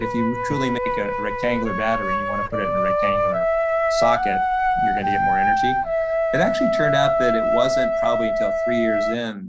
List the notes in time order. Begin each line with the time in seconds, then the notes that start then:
0.00 B4
1.64 C#5
2.52 D5
3.33 E5
4.16 F#5
5.01 G5
5.84 E5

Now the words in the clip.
If you truly make a rectangular battery and you want to put it in a rectangular socket, you're going to get more energy. It actually turned out that it wasn't probably until three years in